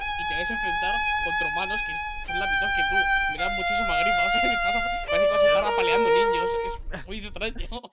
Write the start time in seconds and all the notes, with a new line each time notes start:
0.00 G#5
2.27 G5
3.37 F5
5.07 D5
5.64 A#4